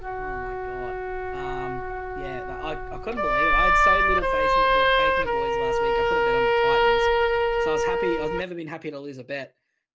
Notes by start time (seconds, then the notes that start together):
0.00 F#4
3.16 D5
4.21 C5
5.25 A#4